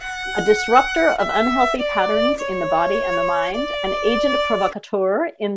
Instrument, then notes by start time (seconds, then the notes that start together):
violin
0.00 F#5
1.19 E5
1.78 D5
2.38 C#5
3.53 D5